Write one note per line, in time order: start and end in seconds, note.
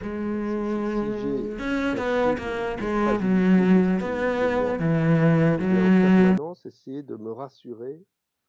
0.02 1.58 G#3
1.58 1.97 C#4
1.97 2.37 B3
2.37 2.77 A#3
2.80 3.20 G#3
3.20 4.00 F#3
4.00 4.79 B3
4.79 5.59 E3
5.59 6.37 F#3